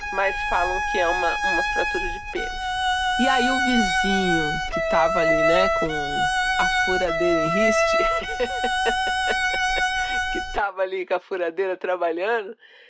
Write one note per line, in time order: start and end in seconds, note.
0.00 2.35 G#5
2.35 4.70 F#5
4.72 5.88 E5
5.88 7.06 F#5
7.07 8.22 E5
8.22 10.58 F#5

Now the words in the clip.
Mas falam que é uma, uma fratura de pênis. E aí o vizinho que tava ali, né, com a furadeira em riste, que tava ali com a furadeira trabalhando,